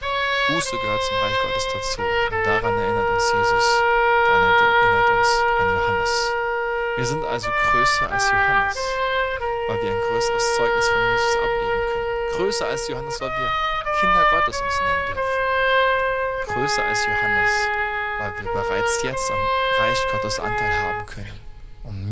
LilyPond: \new Staff \with { instrumentName = "oboe" } { \time 4/4 \tempo 4 = 91 cis''4 c''2 ais'8 a'8 | ais'1~ | ais'2.~ ais'16 d''8.~ | d''16 g'4 c''4 ais'4.~ ais'16~ |
ais'1 | dis''4 d''4 cis''4 c''4~ | c''4 gis'2. | ais'4 c''2 gis'4 | }